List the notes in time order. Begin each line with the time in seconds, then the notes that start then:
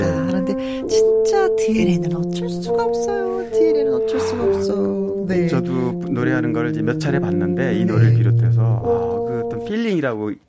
0.00 C4
0.89 A3
1.78 F3
2.65 A#3
3.51 A3
4.40 G3
5.31 F3
6.16 D#3
7.06 F3
7.92 A#2
8.82 A#3